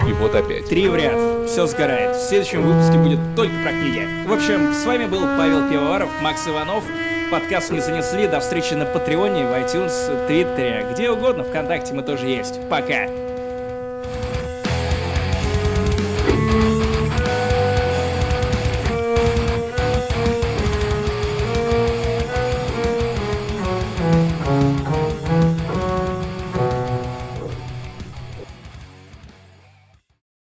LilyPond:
\new Staff \with { instrumentName = "double bass" } { \time 4/4 \tempo 4 = 70 gis4 ais4 b4 e4 | e'4 d'4 cis'4 dis'4 | e'4 b2.~ | b1~ |
b2 gis4 a4 | b2 ais4 b8 ais8 | gis4 ais4 b8 ais8 gis8 fis8 | e8 cis8 dis8 e8 fis4 b,4 | }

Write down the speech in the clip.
И вот опять. Три в ряд. Все сгорает. В следующем выпуске будет только про книги. В общем, с вами был Павел Пивоваров, Макс Иванов. Подкаст не занесли. До встречи на Патреоне, в iTunes, Твиттере, где угодно. Вконтакте мы тоже есть. Пока.